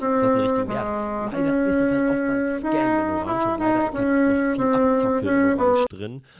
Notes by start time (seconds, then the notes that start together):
0.00 C4
0.67 G#3
1.30 C#4
2.62 D#4
3.26 E4
3.58 D#4
3.92 C#4
4.57 C4
5.24 C#4
5.57 B3